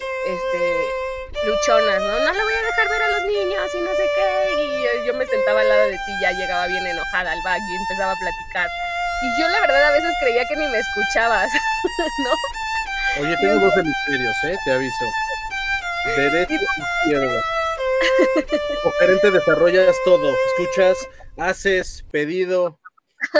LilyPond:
\new Staff \with { instrumentName = "violin" } { \time 4/4 \tempo 4 = 91 c''2 d''4 dis''8 g''8 | f''4 d''2. | c''4 g''2 a''4~ | a''4 f''2. |
g''4 a''4 ais''4 a''8 g''8 | f''4 g''4 a''4. g''8 | f''4 g''8 f''8 e''4 c''4 | d''2 c''2 | }